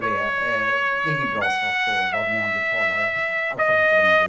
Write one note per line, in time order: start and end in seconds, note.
0.01 1.41 C#5
1.41 2.12 F#5
2.12 3.55 E5
3.57 4.26 D#5